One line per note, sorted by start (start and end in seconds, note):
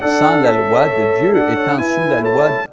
0.00 0.45 D4
0.00 1.77 A4
0.00 0.44 D5
0.00 0.44 F#5
0.44 0.87 C#4
0.44 1.34 C#5
0.44 1.33 E5
0.87 1.31 A3
1.32 1.77 D4
1.32 1.55 D5
1.32 1.78 F#5
1.55 1.77 C#5
1.77 2.20 E4
1.77 2.66 E4
1.77 2.20 B4
1.77 2.22 G#5
2.20 2.65 A3
2.20 2.64 C#5
2.20 2.66 A5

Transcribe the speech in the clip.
sans la loi de Dieu, étant sous la loi